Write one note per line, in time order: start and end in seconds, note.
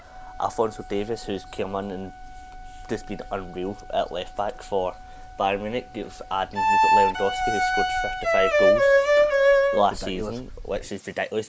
0.00 6.53 F#5
6.55 7.10 A5
7.14 8.23 F#5
8.23 8.51 E5
8.51 8.77 D5
8.77 9.05 C#5
9.05 9.30 D5
9.30 9.85 C#5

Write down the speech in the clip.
Alphonso Davies, who's come in and just been unreal at left back for Bayern Munich. You've adding, you've got Lewandowski, who scored 55 goals last Ridiculous. season, which is ridiculous.